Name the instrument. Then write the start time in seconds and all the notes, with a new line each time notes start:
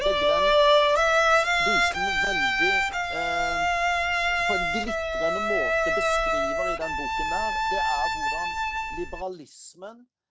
violin
0.00 D5
0.95 E5
1.44 F5
1.94 G5
2.92 F5
4.87 E5
6.80 A5